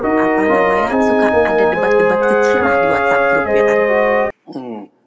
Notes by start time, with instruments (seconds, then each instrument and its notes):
0.00 tuba D#4, trombone F#4, horn A#4, trumpet D#5
0.48 tuba C#4, trombone F4
0.88 tuba C4, trombone D#4, horn G#4, trumpet G#5
1.32 tuba A#3, horn A#4
1.73 tuba G#3, trombone G#4, horn C5
2.20 trumpet F#5
2.58 tuba C#4, horn C#5, trumpet F5
3.44 tuba G#3, horn C5, trumpet D#5
3.88 trombone F#4